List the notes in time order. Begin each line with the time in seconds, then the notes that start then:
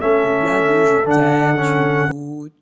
0.00 A3 C#4 A4 E5
1.04 D3 D4 F#5
1.56 C#4